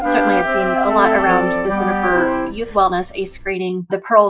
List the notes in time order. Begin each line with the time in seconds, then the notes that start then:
0.00 B3 D4 G4 F5
0.42 C4 E5
0.86 A3 A4
1.24 F3 D5
1.68 G3 B3 G4
2.10 C3 E4 C5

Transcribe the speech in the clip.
Certainly, I've seen a lot around the Center for Youth Wellness ACE screening, the Pearl